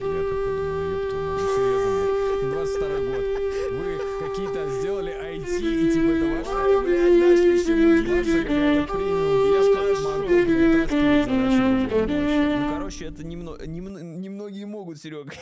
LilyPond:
\new Staff \with { instrumentName = "viola" } { \time 4/4 \tempo 4 = 149 g'1~ | g'1~ | g'1~ | g'4. f'8 e'2 |
g'4 f'2 e'4 | f'8 e'8 d'4 g'2~ | g'4. f'8 e'4 d'4 | c'4. a8 d'2 | }